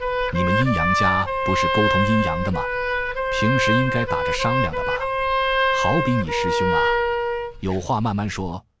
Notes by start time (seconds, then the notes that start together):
0.00 B4
0.33 C5
0.64 D5
1.25 C5
2.53 B4
3.14 C5
4.07 B4
4.37 C5
4.72 B4
4.99 C5
6.27 A#4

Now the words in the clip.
你们阴阳家不是沟通阴阳的吗？平时应该打着商量的吧，好比你师兄啊，有话慢慢说。